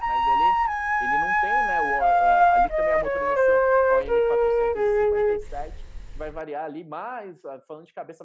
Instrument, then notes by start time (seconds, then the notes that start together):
flute
0.00 A#5
0.67 G#5
2.00 F5
2.69 D#5
3.03 C#5
3.36 C5
4.07 A#4
4.74 G#4